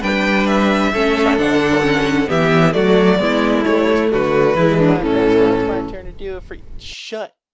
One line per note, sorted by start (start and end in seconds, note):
0.00 0.92 G3
0.00 0.93 D4
0.00 0.91 B4
0.00 0.46 G5
0.46 1.37 E5
0.93 1.38 A3
0.93 1.38 C#4
0.93 2.28 A4
1.38 2.29 D3
1.38 1.80 D4
1.38 2.29 F#5
1.80 2.25 C#4
2.27 2.75 E3
2.27 2.72 B3
2.27 2.74 G4
2.27 2.72 E5
2.72 3.19 F#3
2.72 3.17 A3
2.72 3.20 F#4
2.72 3.63 D5
3.18 3.64 G#3
3.18 3.63 B3
3.18 4.11 E4
3.63 4.57 A3
3.63 4.12 A3
3.63 4.09 C#5
4.11 4.54 D3
4.11 4.56 F#4
4.11 5.02 B4
4.54 4.99 E3
4.54 4.99 G#3
4.54 4.77 E4
4.77 4.99 D4
4.99 5.90 A2
4.99 5.90 E3
4.99 5.93 C#4
4.99 5.92 A4